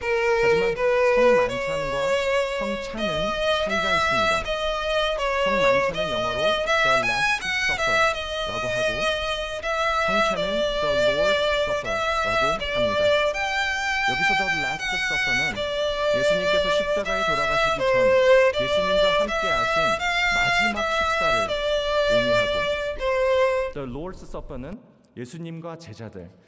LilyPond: \new Staff \with { instrumentName = "violin" } { \time 4/4 \tempo 4 = 81 ais'4 b'4 cis''2 | dis''4 e''4 dis''4 cis''4 | dis''4 e''8 gis''8 fis''8 e''8 dis''4~ | dis''4 e''4 d''2 |
e''4 d''4 g''2 | fis''4 d''2 e''4 | c''4 d''4 e''4 f''4 | e''4 d''2 c''4 | }